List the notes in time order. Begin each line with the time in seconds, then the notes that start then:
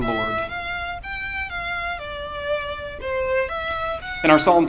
0.01 E5
0.49 F5
1.02 G5
1.49 F5
1.99 D5
3.00 C5
3.48 E5
4.01 F#5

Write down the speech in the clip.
Lord. And our psalm